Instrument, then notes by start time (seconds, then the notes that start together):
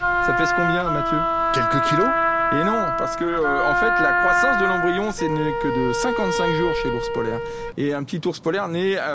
oboe
0.00 F4
0.83 E4
3.41 F4
5.17 A#4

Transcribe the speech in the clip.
ça pèse combien Mathieu? Quelques kilos? Et non, parce que en fait, la croissance de l'embryon, c'est que de 55 jours chez l'ours polaire. Et un petit ours polaire né,